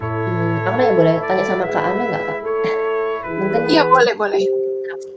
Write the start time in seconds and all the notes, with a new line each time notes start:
0.00 A2 E4 A4 C#5
0.79 A3
1.22 D5
1.58 G#3 B4 E5
2.42 A3 A4 C#5
3.22 E3 G#4 B4
3.62 B3